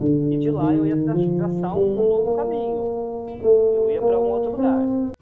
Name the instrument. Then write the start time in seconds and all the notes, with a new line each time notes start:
tuba
0.00 D3
0.58 D#3
1.12 F3
1.74 G3
1.96 A3
2.24 A#3
3.42 A3
4.01 A#3
4.56 C4